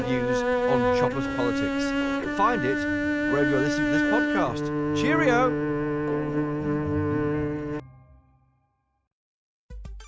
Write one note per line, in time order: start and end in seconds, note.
0.00 1.11 B3
1.11 2.22 C#4
2.24 4.46 D4
4.46 7.80 D3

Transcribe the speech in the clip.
views on Chopper's Politics. Find it wherever you're listening to this podcast. Cheerio!